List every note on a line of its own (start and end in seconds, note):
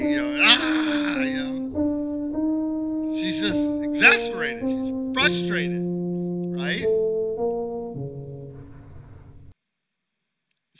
0.00 0.57 D4
0.57 0.85 D#4
0.85 1.14 D4
1.14 1.71 C4
1.74 2.32 D4
2.33 3.48 D#4
3.49 4.03 D4
4.03 4.60 A#3
4.60 5.18 C4
5.20 6.79 F3
6.80 7.37 A3
7.37 7.94 A#3
7.94 8.52 C#3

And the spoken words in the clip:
you know, ah, you know. She's just exasperated. She's frustrated, right? It